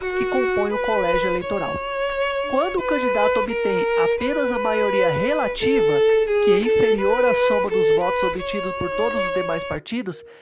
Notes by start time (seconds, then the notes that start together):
0.01 F#4
0.70 B4
1.40 C#5
2.77 B4
3.48 A#4
4.17 B4
5.60 A4
6.27 G#4
6.64 A4
6.97 B4
7.69 A4
8.00 B4
8.38 C#5